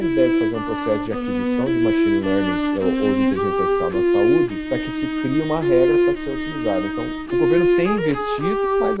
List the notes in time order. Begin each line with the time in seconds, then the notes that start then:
0.00 E4
0.54 D4
1.11 B3
1.66 E4
2.22 D4
2.80 C4
3.35 G4
3.92 F4
4.49 D#4
5.61 F4
6.14 D#4
7.29 F4
7.85 G#4
7.97 A#4
8.13 G#4
8.40 G4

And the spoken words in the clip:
ele deve fazer um processo de aquisição de machine learning ou, ou de inteligência artificial na saúde, para que se crie uma regra para ser utilizada. Então, o governo tem investido, mas